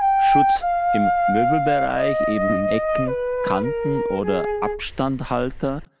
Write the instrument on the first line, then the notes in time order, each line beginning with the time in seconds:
flute
0.00 G5
0.60 F5
1.91 D#5
3.07 B4
3.63 A#4
4.22 G#4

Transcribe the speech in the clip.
Schutz im Möbelbereich, eben mhm. Ecken, Kanten oder Abstandhalter,